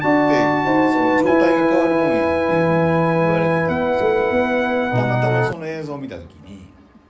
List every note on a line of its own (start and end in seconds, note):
0.00 0.65 D4
0.00 1.23 F#4
0.00 0.63 D5
0.00 1.22 A5
0.65 1.26 D#4
0.65 0.92 C5
0.92 5.21 B4
1.23 4.91 E4
1.23 2.48 E4
1.23 3.68 G#5
2.48 3.68 E3
3.68 3.99 B3
3.68 5.52 F#5
4.01 4.31 A3
4.31 4.92 B3
4.91 5.53 B2
4.91 5.52 D#4
5.23 5.53 A4